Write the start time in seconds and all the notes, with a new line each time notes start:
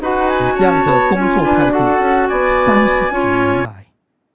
0.00 D#4 F#4 B4 F#5
0.28 G#5
0.54 C#4 C#5 A5
0.84 B3
1.13 C#4 F4 G#5
1.43 D4 B4
1.69 F#4 A4 F#5
1.99 C#4
2.27 B3 D5 G#5
3.09 C#4 F4 C#5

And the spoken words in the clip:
你这样的工作态度，三十几年来，